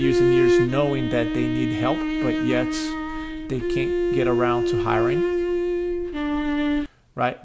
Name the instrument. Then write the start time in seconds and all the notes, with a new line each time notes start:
viola
0.00 F4
0.68 D#4
3.60 F4
6.12 D4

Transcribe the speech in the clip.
years and years knowing that they need help, but yet they can't get around to hiring, right?